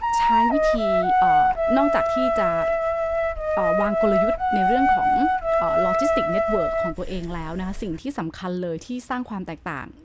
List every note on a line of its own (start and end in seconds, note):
0.00 0.50 A#5
0.50 0.76 D#5
0.77 1.02 E5
1.02 1.54 F#5
1.55 3.36 E5
3.36 3.84 D#5
3.84 4.36 E5
4.37 5.40 F#5
5.40 6.95 E5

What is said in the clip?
ใช้วิธีเออนอกจากที่จะวางกลยุทธ์ในเรื่องของ โลจิสติก network ของตัวเองแล้วนะคะสิ่งที่สำคัญเลยที่สร้างความแตกต่าง